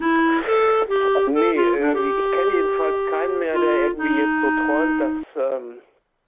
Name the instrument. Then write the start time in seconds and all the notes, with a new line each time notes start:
clarinet
0.00 E4
0.44 A4
0.87 G4
1.33 A4
1.54 F4
1.78 D4
1.93 G4
3.52 F4
3.95 D#4